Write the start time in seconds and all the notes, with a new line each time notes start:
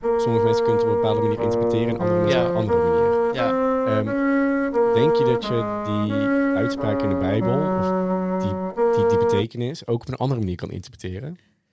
0.02 A#3
1.36 A#2
1.98 F3
2.67 A#3
3.36 C4
4.04 C#4
4.72 A#3
5.42 G#3
6.07 C#4
6.76 C#3
7.39 F#3
8.75 A#3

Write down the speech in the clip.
sommige mensen kunnen het op een bepaalde manier interpreteren en andere mensen Ja. op een andere manier. Ja, Ehm, denk je dat je die uitspraak in de Bijbel of die, die, die betekenis ook op een andere manier kan interpreteren?